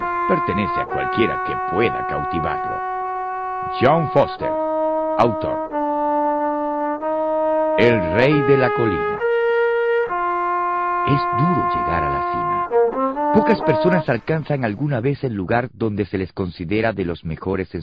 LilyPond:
\new Staff \with { instrumentName = "trombone" } { \time 4/4 \tempo 4 = 137 f'2 fis'2~ | fis'1~ | fis'2 dis'2~ | dis'4 d'2. |
dis'2. gis'4~ | gis'4 ais'2 f'4~ | f'1~ | f'4 ais8 c'8 d'4 dis'4 | }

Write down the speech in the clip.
Pertenece a cualquiera que pueda cautivarlo. John Foster, autor. El rey de la colina. Es duro llegar a la cima. Pocas personas alcanzan alguna vez el lugar donde se les considera de los mejores en